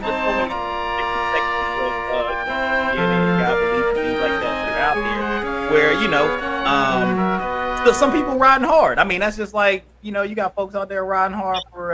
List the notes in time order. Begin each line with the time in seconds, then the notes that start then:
0.00 C4 D#4 C5 A5
0.48 A#3 F4 D5 A#5
2.27 G5
2.46 C4 E4 C5
2.96 F3 A4 F5
3.45 A#3 A#4 D5
3.93 D#4 D#5 G5
4.17 C#4
4.41 C4 D#4 G#5
4.69 A#3
4.92 G#3 G#4 C#5
5.15 C5 F#5
5.42 C#4 C#5 F5
6.16 B3
6.39 A#3 C#4 F#5
6.67 G#3
6.89 F#3 F#4 B4
7.16 A#4 E5
7.38 B3 B4 D#5